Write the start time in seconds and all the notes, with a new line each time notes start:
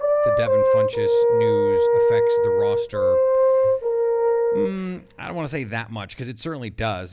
0.00 D5
0.45 C5
0.93 A#4
2.92 C5
3.81 A#4